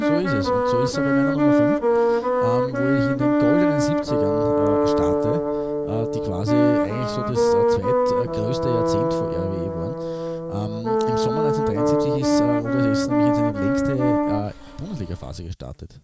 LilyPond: \new Staff \with { instrumentName = "bassoon" } { \time 4/4 \tempo 4 = 133 d'8 cis'8 b4 cis'4 d'4 | ais4 b4 cis'4 d'4~ | d'4 d2.~ | d2~ d16 d'4 gis8.~ |
gis16 ais4 b4 e4.~ e16~ | e1 | a2 d4 d'4 | cis'4 d'4 cis'4 d'4 | }